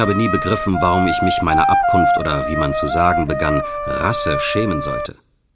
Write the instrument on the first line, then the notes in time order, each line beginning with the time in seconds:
flute
0.00 D#5
0.73 F5
1.49 G5
1.82 F5
2.18 D#5
2.88 F5
3.27 D#5
3.61 D5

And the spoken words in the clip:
habe nie begriffen, warum ich mich meiner Abkunft oder wie man zu sagen begann, Rasse schämen sollte.